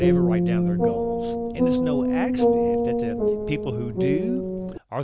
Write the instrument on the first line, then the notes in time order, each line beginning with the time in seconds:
tuba
0.00 F3
0.79 A#3
1.58 B3
2.38 A#3
3.18 G#3
3.95 F#3